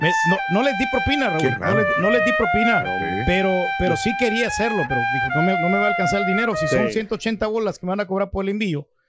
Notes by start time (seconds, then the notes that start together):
0.00 A5
0.37 G5
1.62 D5
2.01 D#5
2.42 F5
2.84 G5
4.46 G#5
4.89 G5
5.29 F5
6.51 D#5